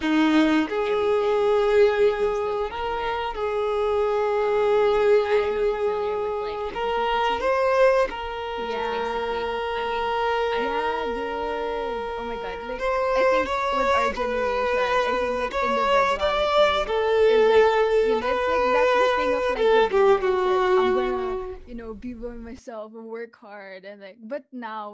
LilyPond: \new Staff \with { instrumentName = "violin" } { \time 4/4 \tempo 4 = 89 dis'4 gis'2. | ais'4 gis'2.~ | gis'2 ais'4 c''4 | ais'1~ |
ais'2. c''4 | cis''4 b'2 cis''4 | d''4 a'2 b'4~ | b'4 a'8 g'8 fis'2 | }